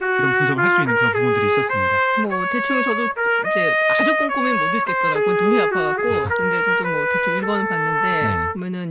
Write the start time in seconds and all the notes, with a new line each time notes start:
0.00 F#4
0.57 F4
0.86 A#4
1.14 G#4
1.69 C5
2.30 C#5
3.16 A#4
3.43 D#5
4.29 C#5
4.86 C5
5.14 G#4
5.71 F#4
5.97 G#4
6.29 A#4
6.84 B4
7.42 A4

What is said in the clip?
이런 분석을 할수 있는 그런 부분들이 있었습니다. 뭐 대충 저도 이제 아주 꼼꼼히 못 읽겠더라고요. 눈이 아파갖고. 근데 저도 뭐 대충 읽어는 봤는데 네. 보면은